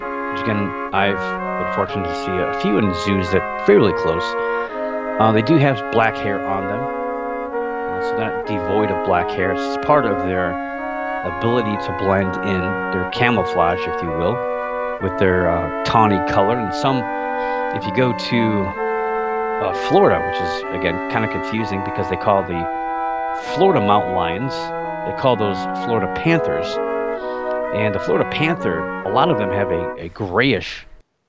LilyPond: <<
  \new Staff \with { instrumentName = "flute" } { \time 4/4 \tempo 4 = 64 cis''4. dis''8 f''4 dis''4 | cis''4 dis''4 f''2 | fis''4 gis''8. fis''16 f''4. fis''8 | gis''4 fis''2 d''4 |
e''4 fis''4 g''4 a''4 | fis''4 g''4 a''2 | g''4 fis''4 gis''4 fis''4 | e''4 dis''4 cis''4 b'4 | }
  \new Staff \with { instrumentName = "trumpet" } { \time 4/4 gis'4 ais'8 c''8 cis''4 c''4 | ais'4 gis'2. | ais'4 gis'2 cis''4~ | cis''8 b'8 ais'4 cis''4 b'4 |
a'2 b'4 c''4~ | c''4 d''4 e''4 b'4~ | b'2.~ b'8 ais'8 | gis'4 fis'8 b'4 ais'8 fis'4 | }
  \new Staff \with { instrumentName = "trombone" } { \time 4/4 f'4 fis'4 gis'4. fis'8 | f'4 dis'4 cis'2~ | cis'4 dis'4 cis'8 c'8 cis'8 dis'8 | f'4 cis'4 fis'2 |
e'4 d'2. | a'4 g'2 fis'4 | e'4 dis'4 e'8 dis'8 cis'4 | b8 cis'8 dis'8. e'16 fis'8 cis'8 dis'4 | }
  \new Staff \with { instrumentName = "bassoon" } { \time 4/4 cis'4 fis4 cis4 gis4 | ais4 c'4 cis'4 b4 | ais4 c'8. gis16 cis'2 | cis4 fis4 ais4 b4 |
cis'4 d'4 b4 fis8 g8 | a4 b4 cis'4 dis'4 | e'4 b4 e4 fis4 | gis8 ais8 b4 fis4 b4 | }
>>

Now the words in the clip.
which again, I've been fortunate to see a few in zoos that fairly close. Uh, they do have black hair on them, uh, so they're not devoid of black hair. It's just part of their ability to blend in, their camouflage, if you will, with their uh, tawny color. And some, if you go to uh, Florida, which is again kind of confusing because they call the Florida mountain lions. They call those Florida panthers. And the Florida panther, a lot of them have a, a grayish